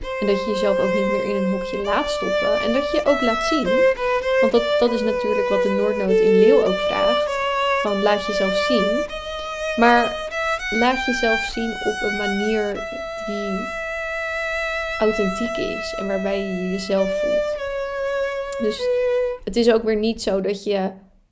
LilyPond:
\new Staff \with { instrumentName = "violin" } { \time 4/4 \tempo 4 = 99 c''2. d''4~ | d''4 e''4 c''8 b'8 c''8 d''8 | b'2 a'4 d''4 | cis''4 d''2 dis''4~ |
dis''4 e''8 fis''8 g''4 fis''4~ | fis''4 e''2.~ | e''1 | d''4 cis''2 b'4 | }